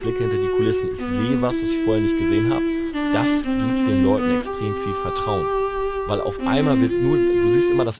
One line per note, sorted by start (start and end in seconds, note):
0.01 0.99 F#4
0.99 1.48 B3
1.50 2.93 E4
2.93 3.42 D4
3.44 4.17 C4
4.17 4.42 B3
4.45 6.39 G4
6.39 6.88 C4
6.89 7.86 F4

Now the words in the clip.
blicke hinter die Kulissen, ich sehe was, was ich vorher nicht gesehen habe. Das gibt den Leuten extrem viel Vertrauen. Weil auf einmal wird nur, du siehst immer das